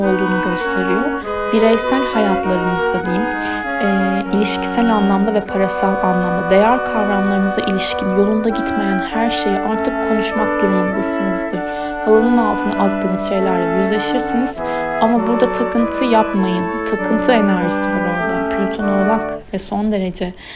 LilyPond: <<
  \new Staff \with { instrumentName = "flute" } { \time 4/4 \tempo 4 = 99 b'4 cis''4 dis''4. f''8 | fis''2 f''4 fis''4~ | fis''4 d''2.~ | d''2 g''4 fis''4 |
e''4 d''4 e''4 fis''4~ | fis''4 e''2 fis''4 | e''4 d''2 cis''4 | d''4 b'4 e''4 d''4 | }
  \new Staff \with { instrumentName = "oboe" } { \time 4/4 fis'2 b'2 | ais'4 gis'2 ais'4~ | ais'4 fis'2.~ | fis'2 e'4 a'4~ |
a'1 | b'2 a'2 | gis'4 a'4 b'4 a'4~ | a'4 g'2 fis'4 | }
  \new Staff \with { instrumentName = "clarinet" } { \time 4/4 dis'4 cis'4 gis'4 fis'4~ | fis'4 dis'4 cis'2~ | cis'4 b2.~ | b2 e'4 d'4 |
cis'4 d'4 e'4 d'4~ | d'2 cis'4 d'8 cis'8 | b4 fis'4 e'2 | d'2 cis'4 a4 | }
  \new Staff \with { instrumentName = "bassoon" } { \time 4/4 b4 ais4 gis8 ais8 b8 cis'8 | dis'8 ais8 b8 gis8 cis'8 cis8 fis4~ | fis4 b2 b,4~ | b,4 b4 cis'4 d'4 |
a4 b4 cis'4 d'4 | b4 g4 a4 d4 | e4 fis4 gis4 a4 | fis4 g4 a4 d4 | }
>>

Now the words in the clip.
olduğunu gösteriyor. Bireysel hayatlarımızda diyeyim e, ilişkisel anlamda ve parasal anlamda değer kavramlarınıza ilişkin yolunda gitmeyen her şeyi artık konuşmak durumundasınızdır. Halının altına attığınız şeylerle yüzleşirsiniz. Ama burada takıntı yapmayın. Takıntı enerjisi var orada. Plüton oğlak ve son derece